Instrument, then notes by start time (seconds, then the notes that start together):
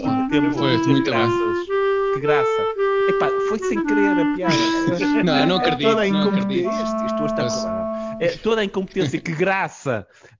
clarinet
0.00 C4
0.28 D4
0.54 E4
1.10 F4
1.66 G4
2.21 A4
2.75 G4
3.59 F#4
3.73 E4
3.83 D4
4.40 E4
4.97 D4
5.24 C4
5.50 B3
5.80 A3
6.03 G3
6.62 A3